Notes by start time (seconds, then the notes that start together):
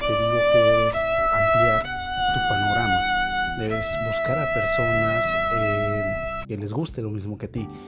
0.00 D5
0.93 E5
1.84 F#5
3.70 E5